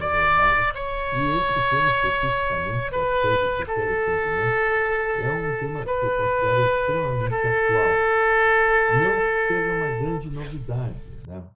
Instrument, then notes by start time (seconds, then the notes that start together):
oboe
0.00 D5
0.75 C#5
2.91 B4
3.67 A4
5.86 B4
7.30 A4